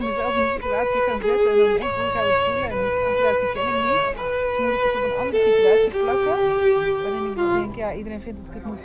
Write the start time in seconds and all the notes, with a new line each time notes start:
0.00 C#5
0.61 B4
1.22 G#4
1.81 C#5
2.70 B4
3.55 C#5
4.17 B4
5.31 A4
5.92 G4
7.36 F4